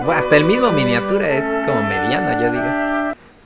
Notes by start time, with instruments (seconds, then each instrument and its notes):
0.00 bassoon B3, clarinet F#4, oboe B4, flute D5
0.64 bassoon G3, clarinet G4
1.26 bassoon A3, clarinet C#4, oboe A4, flute E5
1.89 bassoon D4, clarinet D4, flute F#5
2.53 oboe G4, flute E5